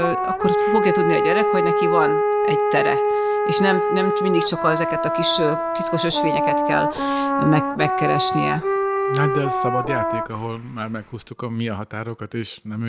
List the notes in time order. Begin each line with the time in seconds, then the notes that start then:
0.00 F#4
0.40 G#4
4.51 E4
6.12 D4
6.97 C#4
7.78 F#4
8.61 G4
9.43 F#4
9.87 E4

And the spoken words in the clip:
akkor fogja tudni a gyerek, hogy neki van egy tere és nem, nem mindig csak ezeket a kis titkos ösvényeket kell meg, megkeresnie. Hát de ez szabad játék, ahol már meghúztuk a mi a határokat, és nem ő